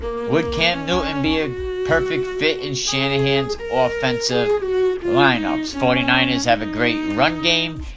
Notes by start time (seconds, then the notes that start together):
0.02 A#3
0.72 C#4
1.39 F#4
2.86 G#4
3.58 A#4
4.29 G#4
4.61 F#4
5.02 F4
5.32 D#4
5.73 C#4
6.44 D#4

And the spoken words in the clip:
Would Cam Newton be a perfect fit in Shanahan's offensive lineups? 49ers have a great run game.